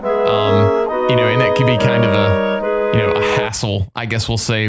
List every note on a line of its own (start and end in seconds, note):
0.00 0.43 G#3
0.00 0.41 B3
0.00 0.90 G#4
0.00 0.87 E5
0.41 0.89 A#3
0.41 0.84 C#4
0.87 1.76 B3
0.87 3.49 D#4
0.87 1.30 F#4
0.87 1.74 D#5
1.30 1.74 G#4
1.75 2.60 G3
1.75 2.62 A#4
1.75 2.61 C#5
2.60 3.47 G#3
2.60 3.49 G#4
2.60 3.48 B4